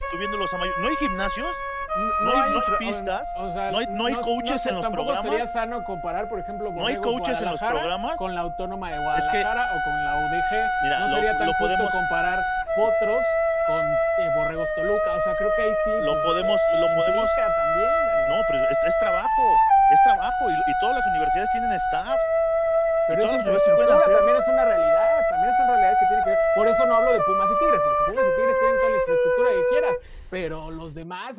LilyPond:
\new Staff \with { instrumentName = "flute" } { \time 4/4 \tempo 4 = 64 cis''2 dis''4 f''4~ | f''1~ | f''4. fis''2~ fis''8~ | fis''4. e''2 dis''8~ |
dis''4. e''2~ e''8~ | e''8 a''8 g''8 fis''2 e''8~ | e''4 d''4 e''4 fis''4 | e''4 d''4 c''4 b'4 | }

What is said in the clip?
subiéndolos a mayor. ¿No hay gimnasios? no, hay, pistas, no hay, no hay coaches en los tampoco programas. sería sano comparar, por ejemplo, no hay coaches en los programas con la Autónoma de Guadalajara o con la UDG. no sería tan justo comparar potros con eh, Borregos Toluca. O sea, creo que ahí sí. Lo pues, podemos, eh, lo podemos. también, Daniel. No, pero es, trabajo, es trabajo. Y, y, todas las universidades tienen staffs. Pero esa infraestructura también es una realidad, también es una realidad que tiene que ver. Por eso no hablo de Pumas y Tigres, porque Pumas y Tigres tienen toda la infraestructura que quieras, pero los demás,